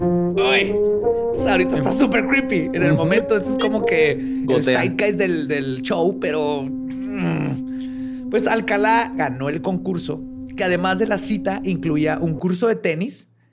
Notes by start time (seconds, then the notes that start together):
0.00 F3
0.34 G3
0.67 G#3
1.03 A#3
1.38 C4
2.78 C#4
3.44 C4
3.80 A#3
4.12 C4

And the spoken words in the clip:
uy. Entonces, ahorita está súper creepy. En el momento, eso es como que el Gotea. zeitgeist del, del show, pero. mm. Pues Alcalá ganó el concurso, que además de la cita incluía un curso de tenis